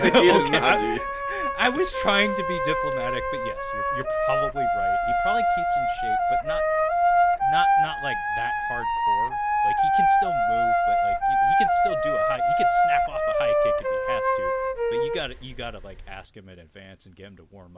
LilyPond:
\new Staff \with { instrumentName = "flute" } { \time 4/4 \tempo 4 = 126 ais'4 gis'4 cis''2 | c''2.~ c''8 cis''8~ | cis''8 dis''4 f''2~ f''8~ | f''8 fis''8 f''8 dis''4 f''4 g''8~ |
g''8 gis''2 ais''4 gis''8~ | gis''8 g''4 f''2 g''8~ | g''8 f''8 dis''4 f''4. dis''8 | d''4 c''2 ais'4 | }